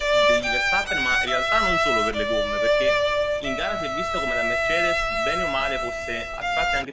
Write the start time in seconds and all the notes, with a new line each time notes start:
0.00 D5
0.42 G5
0.86 F#5
1.26 E5
2.13 D5
3.43 E5
6.40 F5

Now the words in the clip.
di Verstappen, ma in realtà non solo per le gomme, perché in gara si è visto come la Mercedes, bene o male, fosse a tratti anche